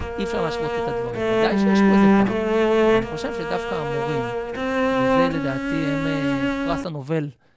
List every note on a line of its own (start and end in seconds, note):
0.00 1.14 A#3
1.14 1.51 A3
1.51 2.26 G3
2.28 3.02 A3
3.02 4.54 A#3
4.55 5.31 C4
5.31 6.83 C#4